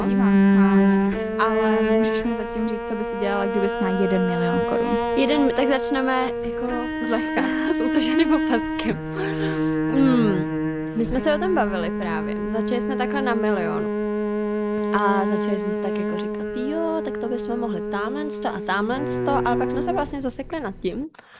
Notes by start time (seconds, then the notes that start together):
0.00 G3
1.13 A3
2.24 A#3
6.69 D#4
8.89 D#3
11.16 G#3
18.93 B2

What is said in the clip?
podívám schválně. Ale můžeš mi zatím říct, co by si dělala, kdybys měla jeden milion korun. Jeden, tak začneme jako zlehka s, s utaženým opaskem. Mm, my jsme se o tom bavili právě. Začali jsme takhle na milionu. A začali jsme si tak jako říkat, jo, tak to bychom mohli tamhle to a tamhle to, ale pak jsme se vlastně zasekli nad tím,